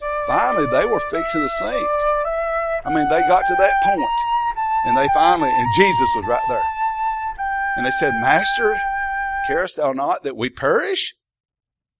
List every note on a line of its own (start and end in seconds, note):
0.01 1.12 D5
1.12 1.69 E5
1.70 2.24 D5
2.24 2.81 E5
2.84 3.40 F#5
3.40 3.96 G5
3.96 4.53 A#5
4.55 5.07 A5
5.07 5.35 G5
5.39 5.63 A5
5.63 6.20 A#5
6.21 7.35 A5
7.37 9.62 G5